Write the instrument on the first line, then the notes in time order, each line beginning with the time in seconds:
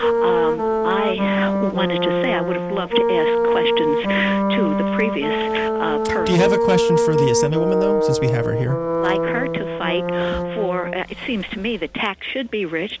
bassoon
0.00 A#3
0.56 A3
1.17 G3
1.73 F3
2.90 A#3
4.03 G3
5.20 A3
6.36 A#3
7.49 D#3
8.65 E3
9.82 F3